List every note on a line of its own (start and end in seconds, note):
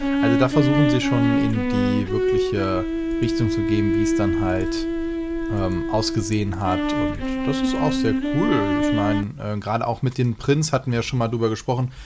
0.00 0.50 C#4
0.51 1.01 D4
1.01 1.52 C#4
1.53 2.05 B3
2.07 2.55 F#4
2.55 6.64 E4
6.64 7.15 D4
7.19 8.21 C4
8.21 9.23 D4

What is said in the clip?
also da versuchen sie schon in die wirkliche Richtung zu gehen, wie es dann halt ähm, ausgesehen hat. Und das ist auch sehr cool. Ich meine, äh, gerade auch mit den Prints hatten wir ja schon mal drüber gesprochen,